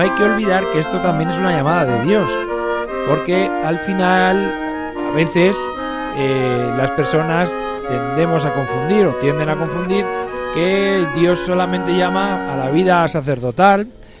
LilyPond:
<<
  \new Staff \with { instrumentName = "flute" } { \time 4/4 \tempo 4 = 146 c''8 d''8 e''4 f''4 g''4 | f''4 c''4 d''4 dis''4 | f''4 g''2~ g''8 gis''8 | ais''2 gis''4. fis''8 |
f''4 fis''4 gis''4 f''4~ | f''4 fis''4 dis''4 cis''4 | fis''4 gis''2. | fis''1 | }
  \new Staff \with { instrumentName = "oboe" } { \time 4/4 g'4 c''2 ais'4 | a'8 ais'8 c''4 ais'4 c''4 | ais'1~ | ais'4 dis''2 c''4 |
cis''2 dis''4 cis''4~ | cis''2~ cis''8 b'8 ais'8 b'8 | cis''4 dis''4 cis''4. b'8 | ais'1 | }
  \new Staff \with { instrumentName = "clarinet" } { \time 4/4 e'8 f'8 g'4 c'2~ | c'4 f'2 g'4 | f'4 dis'2. | f'4 fis'4 dis'4 gis'4~ |
gis'4 ais'4 gis'2~ | gis'4 fis'2.~ | fis'2~ fis'8 dis'8 f'4 | cis'1 | }
  \new Staff \with { instrumentName = "bassoon" } { \time 4/4 c4 c'8 ais8 a8 g8 f8 e8 | f8 g8 a4 ais4 c'4 | d'4 dis'4 dis4 dis'4 | d'4 b4 c'4 gis4 |
cis'4 c'8 ais8 c'4 cis'4 | b4 ais4 b4 fis8 gis8 | ais4 b4 cis'4 cis4 | fis1 | }
>>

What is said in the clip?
hay que olvidar que esto también es una llamada de Dios, porque al final, a veces, eh, las personas tendemos a confundir o tienden a confundir que Dios solamente llama a la vida sacerdotal